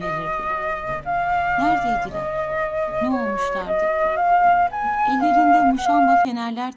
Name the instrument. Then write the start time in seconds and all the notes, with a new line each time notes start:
flute
0.00 D#5
1.04 F5
2.10 D#5
3.10 C#5
3.65 D#5
4.16 F5
4.71 G#5
5.20 F5
5.76 F#5
5.86 F5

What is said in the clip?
verirdi. Neredeydiler? Ne olmuşlardı? Ellerinde muşamba fenerler